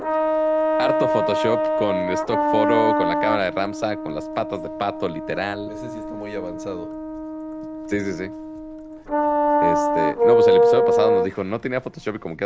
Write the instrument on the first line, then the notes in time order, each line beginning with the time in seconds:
trombone
0.00 D#4
2.27 D4
3.40 D#4
9.07 D4
10.16 A#3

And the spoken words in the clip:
Harto Photoshop con stock photo, con la cámara de Ramsa, con las patas de pato, literal. Ese sí está muy avanzado. Sí, sí, sí. Este, no, pues el episodio pasado nos dijo, no tenía Photoshop y como que ya